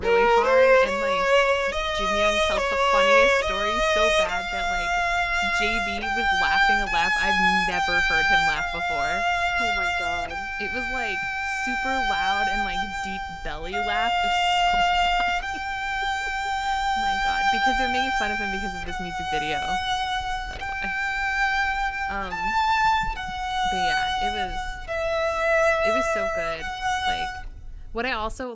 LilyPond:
\new Staff \with { instrumentName = "violin" } { \time 4/4 \tempo 4 = 70 ais'8 c''8 cis''4 dis''4 cis''4 | dis''4 f''2 g''4 | gis''4 g''4 f''2 | g''1 |
f''2 g''2~ | g''2 fis''2 | g''2 a''4 fis''4~ | fis''4 e''2 fis''4 | }